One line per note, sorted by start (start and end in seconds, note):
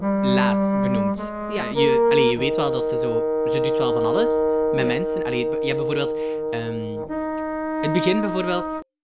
0.00 1.17 G3
1.17 1.74 G#3
1.74 2.33 A#3
2.36 7.06 D#3
7.07 8.82 D#4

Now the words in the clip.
laat benoemd. Ja. Eh, je, allee, je weet wel dat ze zo... Ze doet wel van alles met mensen. Allee, je hebt bijvoorbeeld... ehm, het begint bijvoorbeeld...